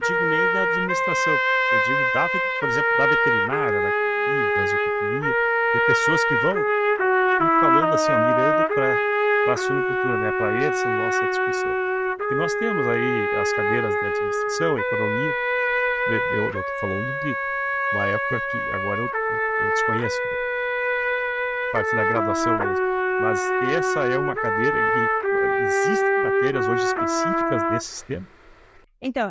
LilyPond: \new Staff \with { instrumentName = "trumpet" } { \time 4/4 \tempo 4 = 69 ais'4 c''2 ais'4 | gis'2 ais'4. gis'8 | fis'8 e'8 dis'4 gis'4 fis'4~ | fis'2 gis'2~ |
gis'4 b'2 cis''4~ | cis''2 a'4 b'4~ | b'4 a'8 e'8 fis'2 | a'4 g'4. fis'8 e'4 | }